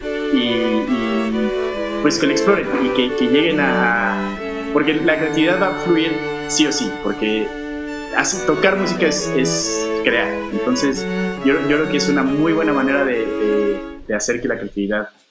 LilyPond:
<<
  \new Staff \with { instrumentName = "violin" } { \time 4/4 \tempo 4 = 137 d''2 e''4 d''4~ | d''4 c''4 b'4 a'4 | d''4 e''2 fis''4~ | fis''1~ |
fis''2 a''4 fis''4 | e''8 d''8 cis''8 d''8 cis''4 b'4 | cis''4 fis''4 e''4 fis''4 | dis''2 cis''2 | }
  \new Staff \with { instrumentName = "violin" } { \time 4/4 a'4 b'4 cis''4 b'4~ | b'4 a'4 g'4 fis'8 g'8 | a'4 b'4 a'2~ | a'1~ |
a'2. d''8 cis''8 | b'8 a'8 gis'4 a'4 b'4 | a'8 b'8 cis''2.~ | cis''4 c''4 gis'2 | }
  \new Staff \with { instrumentName = "viola" } { \time 4/4 fis'2 g'4 fis'4 | e'2 d'2~ | d'2 cis'4 d'4~ | d'1~ |
d'2~ d'8 e'8 fis'4 | b4 e'2.~ | e'4 a'4 gis'4 a'4 | gis'4. fis'8 e'2 | }
  \new Staff \with { instrumentName = "cello" } { \time 4/4 d'4 b4 ais4 b8 a8 | gis4 a4 b8 c'8 d'4 | fis4 g4 a4 d4~ | d1~ |
d4 d'4. cis'8 b8 a8 | gis8 fis8 e4 a4 gis4 | a8 gis8 fis4 cis4 fis4 | gis2 cis'2 | }
>>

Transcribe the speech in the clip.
y, pues que lo exploren y que, lleguen a, Porque la creatividad va a fluir sí o sí, porque tocar música es, crear. Entonces, yo, yo, creo que es una muy buena manera de, hacer que la creatividad